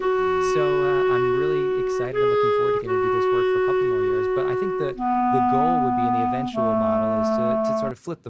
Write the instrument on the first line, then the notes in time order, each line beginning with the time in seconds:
clarinet
0.00 F#4
2.11 G#4
2.84 F#4
4.95 B3
6.52 A3